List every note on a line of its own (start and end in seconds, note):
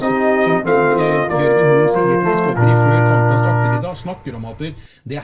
0.00 0.64 C4
0.00 0.63 D#4
0.00 0.63 G4
0.00 0.65 D#5
0.63 1.28 A3
0.63 1.27 C4
0.63 3.83 F4
0.63 0.98 F5
0.98 1.29 D#5
1.29 2.22 A#3
1.29 1.92 A#3
1.29 1.93 D5
1.92 2.55 F3
1.92 2.56 C5
2.22 2.54 A3
2.55 3.83 A#2
2.55 3.86 D4
2.55 3.83 A#4